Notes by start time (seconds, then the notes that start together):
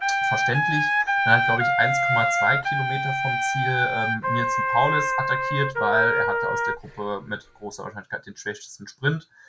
0.00 G5
0.53 G#5
1.06 G5
1.58 F5
2.64 G5
4.22 C5
5.74 A#4